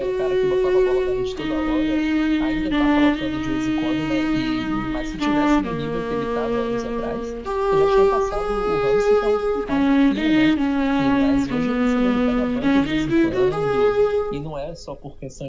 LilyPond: \new Staff \with { instrumentName = "viola" } { \time 4/4 \tempo 4 = 133 fis'2. dis'4~ | dis'2 d'4 dis'4~ | dis'2.~ dis'8 d'8~ | d'8 ais2.~ ais8~ |
ais8 g'2 gis'4.~ | gis'4. cis'4 dis'4 cis'8~ | cis'4. b2~ b8 | cis'8 dis'8 e'8 fis'8 gis'2 | }